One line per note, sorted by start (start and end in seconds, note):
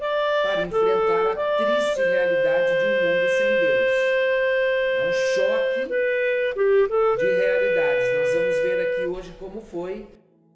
0.00 0.65 D5
0.71 1.35 A4
1.35 1.95 D5
1.95 5.87 C5
5.89 6.54 B4
6.55 6.88 G4
6.88 7.17 A4
7.17 9.12 B4